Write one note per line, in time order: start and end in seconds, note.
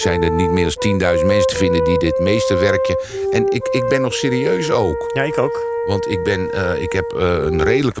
0.00 0.75 A4
0.76 1.02 B4
1.02 1.53 C5
1.53 2.03 B4
2.03 3.06 C5
3.09 3.60 G4
3.60 4.10 C5
4.10 7.30 A#4
7.31 7.83 G4